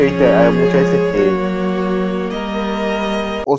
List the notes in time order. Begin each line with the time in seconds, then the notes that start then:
0.00 F3 C#4 G#4 C#5
0.58 G#3
1.14 F#3 A#3 F#4
2.30 G3 A#4 D#5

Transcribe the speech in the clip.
viste, hay muchas veces que. O